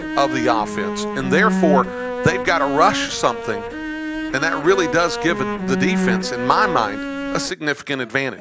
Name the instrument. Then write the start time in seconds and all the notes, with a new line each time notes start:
cello
0.00 D#4
0.57 G#3
1.22 F#3
1.84 B3
2.47 C#4
3.08 A#3
3.70 D#4
4.34 C#4
4.65 B3
4.96 A#3
5.27 G#3
5.59 F#3
6.21 B3
6.84 C#4